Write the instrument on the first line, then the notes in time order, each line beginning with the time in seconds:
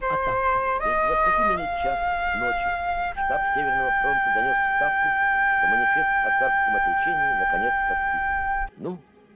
flute
0.01 C5
0.79 D#5
1.56 F5
3.15 G5